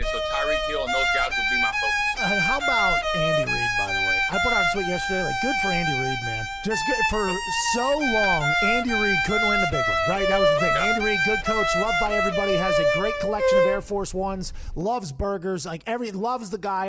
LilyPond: \new Staff \with { instrumentName = "violin" } { \time 4/4 \tempo 4 = 139 dis''2 f''4 g''4 | gis''4 g''4 f''4 dis''4 | gis''4 g''4 f''4 g''4~ | g''2.~ g''8 a''8~ |
a''8 ais''2 g''4 f''8~ | f''8 g''4 f''4 e''4 d''8~ | d''8 e''8 f''8 g''4 e''4 f''8 | e''8 d''2~ d''8 c''4 | }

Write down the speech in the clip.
And so Tyreek Hill and those guys would be my focus. And how about Andy Reid? By the way, I put out a tweet yesterday. Like, good for Andy Reid, man. Just good for so long. Andy Reid couldn't win the big one, right? That was the thing. Yeah. Andy Reid, good coach, loved by everybody, has a great collection of Air Force Ones, loves burgers, like every loves the guy.